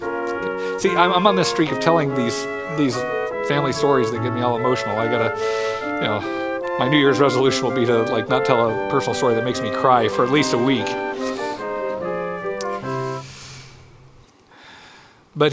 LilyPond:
<<
  \new Staff \with { instrumentName = "trumpet" } { \time 4/4 \tempo 4 = 145 ais'2 c''4 cis''4 | dis''4 e''2 dis''4 | e''4 cis''4 a'4 e''4 | f''4 e''4 f''4 g''4 |
a''4 g''8 f''8 e''8 f''8 g''4 | f''4 g''2 dis''4 | d''8 c''4. g''4 dis''8 d''8 | c''4 d''2 c''4 | }
  \new Staff \with { instrumentName = "horn" } { \time 4/4 f'4 ais'4 a'4 ais'4 | gis'2~ gis'8 a'8 b'4~ | b'4 a'4 e'4 cis''4 | d''4 cis''4 d''4 c''4~ |
c''4 b'4 c''4 d''4 | c''4 b'4 d''4 c''4 | b'4 g'2. | c''2 b'4 g'4 | }
  \new Staff \with { instrumentName = "trombone" } { \time 4/4 cis'2 f'2 | dis'4 cis'2 fis'4 | e'2 cis'4 a'4~ | a'2. g'4 |
f'2 g'2 | a'4 d'4 g'2~ | g'4 dis'4 d'4 c'8 d'8 | dis'4 gis'4 g'8 f'8 e'4 | }
  \new Staff \with { instrumentName = "tuba" } { \time 4/4 ais4 fis4 f4 ais4 | c'4 cis'2 b8 a8 | gis8 e8 a4 a,4 a4 | d'8 gis8 a4 d'4 e'4 |
f'8 e'8 d'4 c'4 b4 | a4 g4 b4 c'4 | g4 c'4 b4 c'8 ais8 | gis8 g8 f4 g4 c4 | }
>>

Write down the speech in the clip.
okay. See, I'm, I'm on this streak of telling these, these family stories that get me all emotional. I gotta, you know, my New Year's resolution will be to like not tell a personal story that makes me cry for at least a week. But